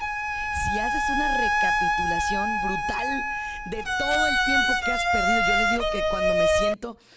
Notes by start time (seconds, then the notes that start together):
0.00 G#5
3.84 F#5
4.82 F5
5.79 D#5